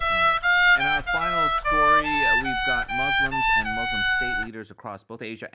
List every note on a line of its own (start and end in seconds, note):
0.00 0.40 E5
0.42 0.79 F5
0.79 0.99 G5
1.06 1.20 F5
1.20 1.60 E5
1.64 2.03 D5
2.03 2.44 A5
2.44 2.85 F#5
2.88 3.29 G5
3.31 3.64 A5
3.64 4.45 F#5